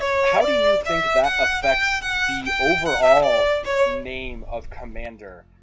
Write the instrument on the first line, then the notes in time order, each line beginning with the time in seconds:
violin
0.00 C#5
0.40 D5
0.85 E5
1.23 F#5
1.62 G5
2.01 F#5
2.45 G5
2.85 F#5
3.02 E5
3.22 D5
3.64 C#5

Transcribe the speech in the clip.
How do you think that affects the overall name of commander?